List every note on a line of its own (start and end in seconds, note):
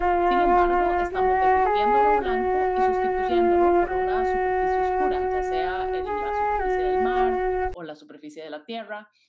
0.00 1.09 F4
1.11 1.65 F#4
1.65 2.20 G#4
2.20 3.30 F#4
3.30 3.85 F4
3.85 6.05 F#4
6.05 6.59 G#4
6.59 7.69 F#4